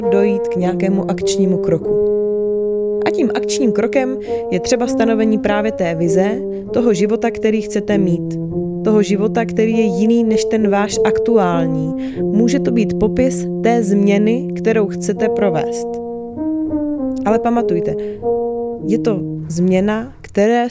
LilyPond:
\new Staff \with { instrumentName = "tuba" } { \time 4/4 \tempo 4 = 99 ais4 f4 g4 gis4~ | gis2. ais4 | c'4 cis'4 g4 gis4~ | gis4 e4 f2 |
ais4 a8 g8 a4 c'4 | f1~ | f4 ais2 dis'8 d'8 | c'8 ais8 gis4 ais4 dis4 | }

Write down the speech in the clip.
dojít k nějakému akčnímu kroku. A tím akčním krokem je třeba stanovení právě té vize, toho života, který chcete mít. Toho života, který je jiný než ten váš aktuální. Může to být popis té změny, kterou chcete provést. Ale pamatujte, je to změna, které